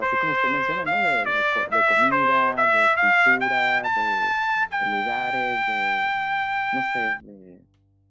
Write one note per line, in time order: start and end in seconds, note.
0.01 0.85 C5
0.85 1.25 F5
1.25 1.67 D5
1.71 2.11 E5
2.11 2.53 C5
2.56 2.96 E5
2.96 3.38 F5
3.40 3.83 G5
3.83 4.68 A5
4.70 7.20 G5